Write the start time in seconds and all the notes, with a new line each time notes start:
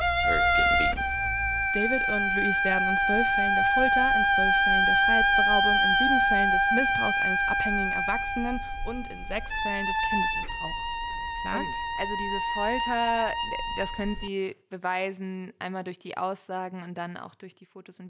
0.00 F5
0.96 G5
9.49 A5
10.47 A#5